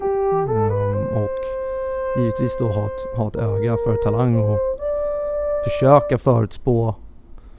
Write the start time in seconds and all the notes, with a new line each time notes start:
0.00 G4
0.46 A4
0.69 B4
0.93 C5
3.34 A#4
4.32 C5
4.78 D5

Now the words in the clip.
Um, och givetvis då ha ett, ha ett öga för talang och försöka förutspå